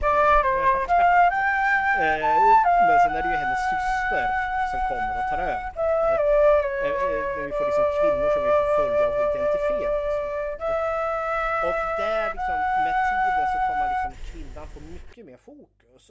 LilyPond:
\new Staff \with { instrumentName = "flute" } { \time 4/4 \tempo 4 = 136 d''4 c''4 f''4 g''4~ | g''4 a''4 f''4 fis''4~ | fis''1~ | fis''4 e''4 d''4 cis''4~ |
cis''4 d''2.~ | d''1 | e''1 | fis''1 | }